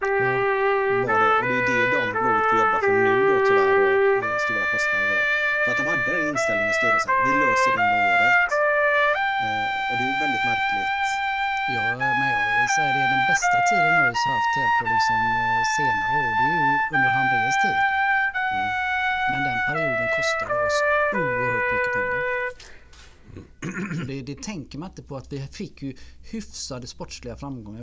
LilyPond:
\new Staff \with { instrumentName = "trumpet" } { \time 4/4 \tempo 4 = 85 g'4. a'8 b'4 a'4 | g'2 d''2~ | d''4 e''4 c''4 f''4 | d''4 g''2.~ |
g''4 gis''4 g''4 f''4 | ais''4 a''2. | g''2 fis''2 | e''4 d''4 b'2 | }